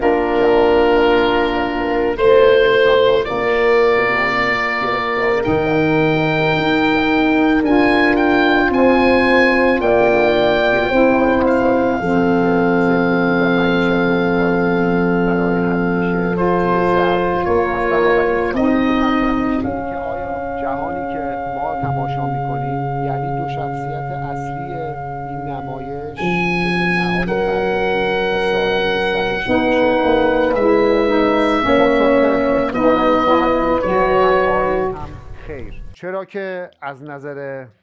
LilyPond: <<
  \new Staff \with { instrumentName = "oboe" } { \time 4/4 \tempo 4 = 55 ais'2 c''4 d''4~ | d''4 g''2 gis''8 g''8 | gis''4 g''4. f''4.~ | f''2. c''4 |
cis''4 dis''4 f''2~ | f''1 | gis''4 fis''2. | e''2 dis''4 cis''4 | }
  \new Staff \with { instrumentName = "horn" } { \time 4/4 f'2 c''4 ais'4~ | ais'1 | c''4 d''4 c''4 a'4~ | a'1 |
ais'4 gis'2.~ | gis'1~ | gis'4 ais'2 b'4~ | b'4 cis''4 b'2 | }
  \new Staff \with { instrumentName = "saxophone" } { \time 4/4 d'2 f'2~ | f'4 dis'2 f'4~ | f'2 e'4 c'4~ | c'2. f'4~ |
f'4 dis'4 cis'2~ | cis'1~ | cis'2. dis'4 | e'8 dis'8 cis'4 dis'8 e'8 fis'4 | }
  \new Staff \with { instrumentName = "tuba" } { \time 4/4 ais2 a4 ais4~ | ais4 dis4 dis'4 d'4 | c'4 ais4 c'4 f4~ | f1 |
ais4 c'4 cis'2 | cis1 | f4 fis2 b8 ais8 | gis4 ais4 b4 fis4 | }
>>